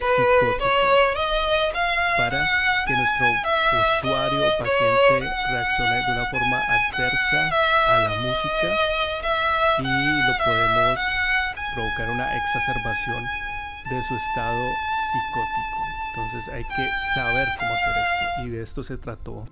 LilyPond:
\new Staff \with { instrumentName = "violin" } { \time 4/4 \tempo 4 = 104 b'4 cis''4 dis''4 f''4 | fis''4 gis''4 e''4 dis''4 | cis''4 fis''2 gis''4 | fis''4 e''4 dis''2 |
e''4 fis''4 e''4 fis''4 | gis''1 | a''1~ | a''4 g''4. f''4. | }